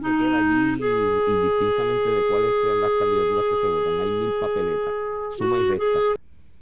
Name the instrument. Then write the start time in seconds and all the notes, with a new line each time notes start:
clarinet
0.00 D#4
0.78 G#4
5.38 F#4
5.77 G#4